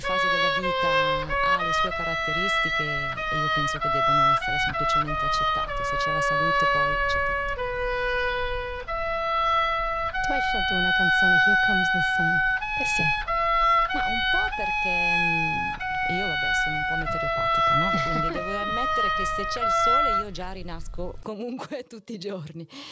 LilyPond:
\new Staff \with { instrumentName = "oboe" } { \time 4/4 \tempo 4 = 95 cis''4 c''4 cis''8 dis''8 e''4~ | e''4 dis''4 e''4 fis''8 e''8 | dis''4 cis''2. | b'2 e''2 |
fis''1 | gis''4 e''4 fis''4 gis''4~ | gis''4 fis''2 e''4~ | e''4 dis''2 e''4 | }